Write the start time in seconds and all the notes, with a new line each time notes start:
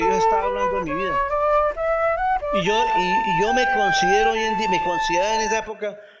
0.00 A4
0.41 B4
0.87 C#5
1.29 D5
1.76 E5
2.16 F#5
2.41 D5
2.64 A5
3.46 G5
4.34 A5